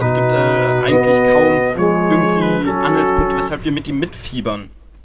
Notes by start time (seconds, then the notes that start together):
0.00 B2 D#4 F#4 B4
0.86 B3 D#5
1.75 F3 G#3 G#4 C#5
2.41 B4
2.63 F#3 C#4 F#4 A4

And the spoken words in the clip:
Es gibt äh, eigentlich kaum irgendwie Anhaltspunkte, weshalb wir mit ihm mitfiebern.